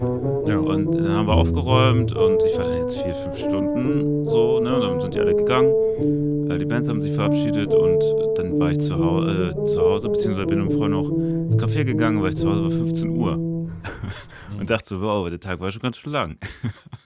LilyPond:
\new Staff \with { instrumentName = "tuba" } { \time 4/4 \tempo 4 = 141 b,8 cis8 dis4 e4 e,4 | a,4 a4 b4 cis'4 | d'4 d4 a4 b4 | gis4 a4 d2~ |
d4 d'4 a2 | d4 e4 fis8 gis8 a8 gis8 | fis8 e8 d4 e4 a,4 | dis4 e2. | }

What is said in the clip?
Ja. Und dann haben wir aufgeräumt und ich war dann jetzt vier, fünf Stunden so, ne? Und dann sind die alle gegangen. Äh, Die Bands haben sich verabschiedet und dann war ich zu, Hau äh, zu Hause, beziehungsweise bin mit einem Freund noch ins Café gegangen, weil ich zu Hause war 15 Uhr. Mhm. und dachte so, wow, der Tag war schon ganz schön lang.